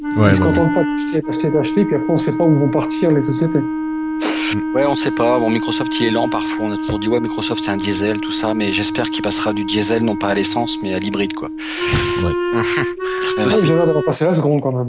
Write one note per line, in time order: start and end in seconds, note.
0.00 1.18 D4
1.19 11.77 D#4
11.77 12.95 F4
12.96 14.14 F#4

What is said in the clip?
Ouais, Ils se ouais, ouais. contentent pas d'acheter, d'acheter, d'acheter, puis après on sait pas où vont partir les sociétés. Ouais, on sait pas. Bon, Microsoft, il est lent parfois. On a toujours dit, ouais, Microsoft, c'est un diesel, tout ça. Mais j'espère qu'il passera du diesel, non pas à l'essence, mais à l'hybride, quoi. Bien. ils ont l'air d'avoir passé la seconde quand même.